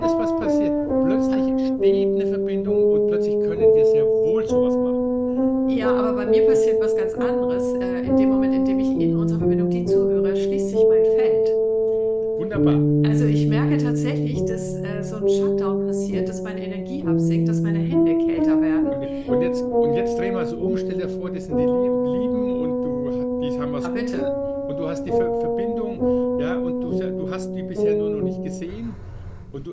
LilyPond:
\new Staff \with { instrumentName = "tuba" } { \time 4/4 \tempo 4 = 67 e'8 d'8 c'4 g4 gis4 | a4 b4 c'8 b8 a4 | b4 c'4 e8 f8 g4 | a2 d2 |
fis4 g4 fis4 e4 | e'8 dis'8 cis'8 b8 ais4 fis4 | b2. cis'4 | ais4 b4 fis4 gis8 fis8 | }